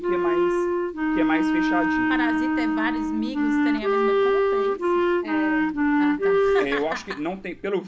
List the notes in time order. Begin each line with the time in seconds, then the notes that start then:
0.00 F4
0.94 D#4
3.32 D4
3.82 G4
4.79 F4
5.24 D#4
5.72 D4
6.18 G4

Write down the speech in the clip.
que é mais que é mais fechadinho. Parasita é vários amigos terem a mesma conta, é isso? É. Ah, tá. É, eu acho que não tem, pelo,